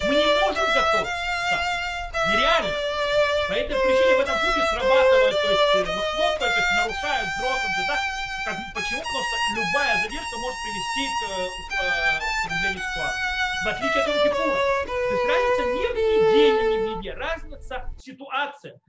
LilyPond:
\new Staff \with { instrumentName = "violin" } { \time 4/4 \tempo 4 = 113 d''4 e''4 f''2 | e''4 d''2 c''4 | e''4 c''4 d''4 dis''4 | f''4 g''2.~ |
g''8 gis''8 ais''4 gis''4 ais''4~ | ais''2 g''4 a''8 g''8 | fis''2 e''8 d''8 cis''4 | b'2 a'2 | }